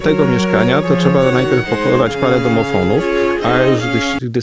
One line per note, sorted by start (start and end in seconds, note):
0.00 0.82 F#3
0.00 0.82 F#4
0.00 0.82 A#4
0.00 1.21 C#5
0.82 1.23 F3
0.82 1.21 G#4
0.82 1.64 C#5
1.21 1.65 D#3
1.21 1.62 F#4
1.21 2.03 F#5
1.63 2.07 G#3
1.63 2.05 D#4
1.63 2.06 C5
2.05 2.96 C#3
2.05 2.98 C#4
2.05 4.19 G#4
2.05 2.97 F5
2.96 3.37 C#4
2.96 3.41 F4
2.96 3.38 C#5
3.38 3.78 C4
3.38 3.81 D#4
3.38 3.79 D#5
3.78 4.19 C#4
3.78 4.19 F5